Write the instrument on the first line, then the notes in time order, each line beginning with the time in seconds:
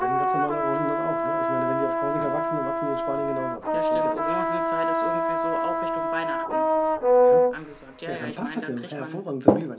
trombone
0.00 F#4
0.49 E4
3.66 D#4
4.16 E4
6.51 D#4
7.00 B3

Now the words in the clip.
Wenn ganz normale Orangen dann auch, ne? Ich meine, wenn die auf Korsika wachsen, dann wachsen die in Spanien genauso. Also Ja, stimmt. denke, Orangenzeit ist irgendwie so auch Richtung Weihnachten Ja? angesagt. Ja, ja, ja, dann ich passt meine, das ja hervorragend zum Glühwein.